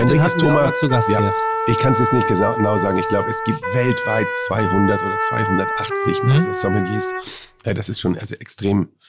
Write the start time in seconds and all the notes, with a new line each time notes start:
0.00 B4
0.89 A4
3.62 B4
4.56 A4
5.89 G4
6.34 F#4